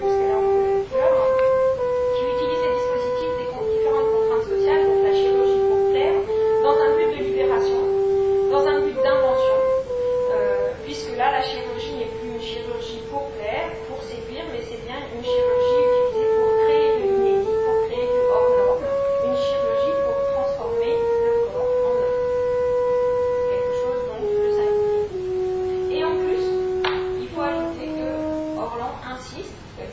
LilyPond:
\new Staff \with { instrumentName = "horn" } { \time 4/4 \tempo 4 = 67 g'4 c''4 b'2 | a'4 g'2 a'4 | g'2 c''4 b'4 | a'1~ |
a'4 b'4 a'4 g'8 a'8 | b'4 cis''2 ais'4 | b'2. gis'4 | fis'2~ fis'8 e'8 dis'4 | }